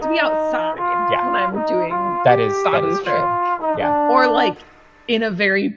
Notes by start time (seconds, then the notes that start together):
0.00 D#4
0.77 F4
1.54 D#4
1.90 F4
2.28 G4
3.04 F4
3.60 D#4
3.79 D4